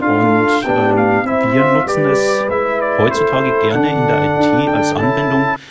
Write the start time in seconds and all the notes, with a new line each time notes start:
0.00 D4 F4 A4 F5
0.61 B3 D4 G4 G5
0.96 F5
1.23 C4 E4 C5 E5
1.57 F4
1.85 G3 G4 B4 D5
2.48 G#3 E4 E5
2.81 D5
3.10 A3 A4 C5
3.70 D3 D4 F#5
4.36 D4
4.65 G5
4.97 C#4 E4 A5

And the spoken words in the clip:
Und ähm, wir nutzen es heutzutage gerne in der IT als Anwendung